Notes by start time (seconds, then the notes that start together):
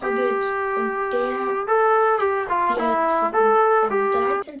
0.02 G4
1.67 A4
2.19 G4
2.49 F4
2.78 E4
3.33 A4
3.89 G4